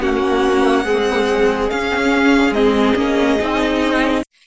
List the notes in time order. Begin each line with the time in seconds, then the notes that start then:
0.00 A#3 C#4 F#4 F#5
0.84 G#3 C4 G#4
1.69 C#4 F5
2.50 G#3 C4 D#5
2.95 A#3 C#4
3.39 C4 D#4